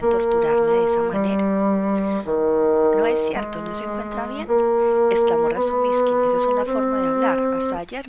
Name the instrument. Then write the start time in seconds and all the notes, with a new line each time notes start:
bassoon
0.01 A#3
1.12 G3
2.25 D#3
3.34 G#3
4.47 A#3
5.54 B3
6.65 C4